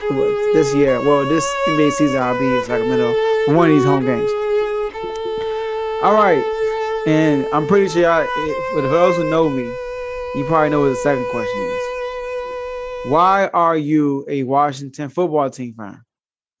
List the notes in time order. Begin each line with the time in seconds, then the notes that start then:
0.00 G#4
0.87 C#5
2.20 B4
2.69 A4
3.55 F#4
4.01 G#4
4.93 A4
8.03 B4
8.48 C5
9.43 B4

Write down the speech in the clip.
this year, well, this NBA season, I'll be in Sacramento for one of these home games. All right. And I'm pretty sure, I, for those who know me, you probably know what the second question is. Why are you a Washington football team fan?